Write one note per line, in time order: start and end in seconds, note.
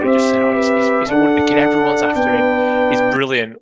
0.00 1.07 C4
0.00 1.05 G4
0.00 0.53 C5
0.00 1.09 E5
0.53 1.06 B4
1.07 3.16 D4
1.07 2.13 D4
1.07 2.13 A4
1.07 2.14 F#5
2.14 3.16 B3
2.14 3.16 B4
2.14 3.16 G5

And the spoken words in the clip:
They just said, oh, he's, he's, he's a wonder kid. Everyone's after him. He's brilliant.